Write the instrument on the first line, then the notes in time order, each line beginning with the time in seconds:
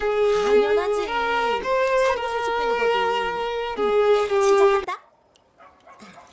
violin
0.00 G#4
1.07 A#4
1.63 C5
2.16 A#4
3.75 G#4
4.29 G4